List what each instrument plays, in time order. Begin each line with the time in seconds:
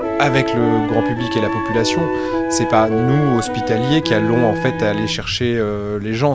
0.00 tuba C#4, viola E4, flute A4 E5
0.57 tuba D4, viola D4, flute F#5
0.86 flute B4 G#5
1.14 tuba C#4, viola E4, flute C#5 A5
1.72 tuba D#4, viola F#4, flute B4
2.30 viola E4, tuba E4, flute G#5
2.86 tuba A3, flute C#5 F#5
3.43 tuba B3, viola D#4, flute B4
4.01 tuba E3, viola E4, flute G#5
4.60 viola D#4